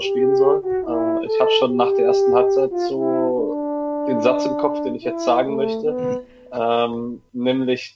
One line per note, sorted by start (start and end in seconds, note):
0.00 0.62 G4
0.62 0.83 F#4
0.83 1.25 E4
1.25 1.67 A4
1.68 2.70 G4
2.70 2.91 F4
2.92 3.34 E4
3.36 5.02 D4
5.02 5.44 E4
5.44 5.83 A3
5.83 6.25 B3